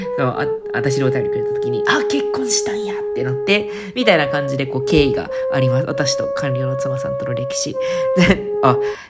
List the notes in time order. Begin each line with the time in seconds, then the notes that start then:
0.00 B4
0.33 A4
0.60 G#4
3.99 C#5
4.63 G#4
5.26 C5
5.88 C#5
7.72 C5
8.33 G#4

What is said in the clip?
そのあ、私のお便りくれた時に、あ、結婚したんやってなって、みたいな感じでこう経緯があります。私と官僚の妻さんとの歴史。で、あ、